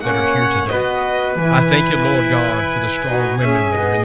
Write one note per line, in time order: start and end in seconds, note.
0.00 0.68 A#3
0.00 0.68 C#4
0.00 0.71 C#5
0.00 0.67 F#5
0.67 1.36 B3
0.67 1.36 F#4
0.67 3.41 B4
0.67 1.35 D#5
1.36 2.03 E3
1.36 3.05 E4
1.36 4.04 G#5
2.05 3.06 E4
3.05 3.40 D#4
3.05 3.39 F#4
3.41 3.74 C#4
3.41 4.04 G#4
3.41 3.72 E5
3.72 4.04 B3
3.72 4.04 D#5